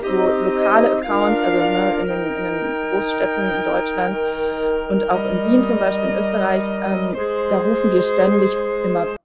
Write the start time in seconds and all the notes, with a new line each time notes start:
0.00 C4 D#4 G4 D#5
1.02 D4 F4 A#4 F5
2.06 D#4 G5
4.08 D#3
5.11 G3 D#5
7.14 G#3 G#4 C5